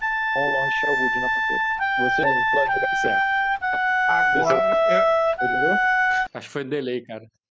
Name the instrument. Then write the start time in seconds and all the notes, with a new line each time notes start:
clarinet
0.00 A5
1.79 G5
2.23 A5
2.67 G5
3.60 F#5
4.45 E5
5.37 F#5